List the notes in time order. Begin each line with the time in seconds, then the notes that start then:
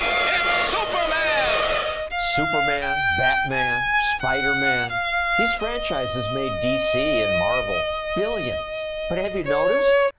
0.00 F5
0.70 D#5
2.10 F5
2.81 G5
3.49 G#5
4.19 F#5
4.89 F5
5.59 D#5
9.45 C#5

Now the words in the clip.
It's Superman! Superman, Batman, Spider Man. These franchises made DC and Marvel billions. But have you noticed?